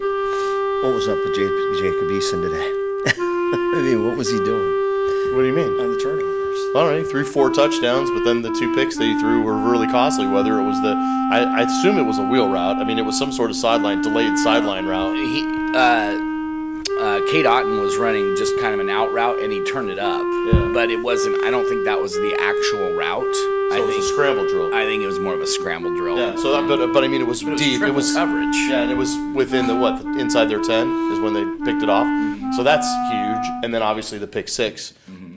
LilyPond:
\new Staff \with { instrumentName = "clarinet" } { \time 4/4 \tempo 4 = 57 g'2. f'4 | g'2. e'8 f'8 | e'8 d'8 c'2.~ | c'4 d'4 dis'2 |
g'2. f'4 | g'4 gis'4 g'2~ | g'8 f'8 e'4 d'2 | c'8 d'8 e'4 d'8. c'16 b4 | }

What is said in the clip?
What was up with J- Jacob Eason today? I mean, what was he doing? What do you mean on the turnovers? I don't know. He threw four touchdowns, but then the two picks that he threw were really costly. Whether it was the, I, I assume it was a wheel route. I mean, it was some sort of sideline, delayed sideline route. He, uh, uh, Cade Otton was running just kind of an out route, and he turned it up. Yeah. But it wasn't. I don't think that was the actual route. So I it was think a scramble drill. I think it was more of a scramble drill. yeah. So that, but but I mean, it was it was deep. it was coverage. Yeah, and it was within the what the, inside their ten is when they picked it off. Mm-hmm. So that's huge. And then obviously the pick 6 Mm-hmm.